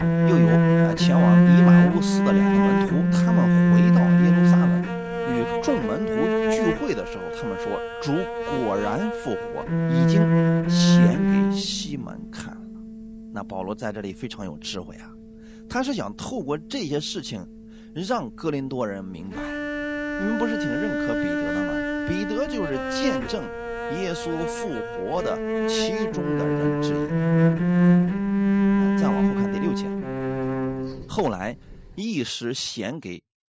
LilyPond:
\new Staff \with { instrumentName = "cello" } { \time 4/4 \tempo 4 = 62 e4 f4 g4 f4~ | f4 ais4 a4 ais4~ | ais2 e4 f8 g8 | a1~ |
a1 | d'2.~ d'8 c'8 | ais2 a4 d4 | e8 f8 g2 c4 | }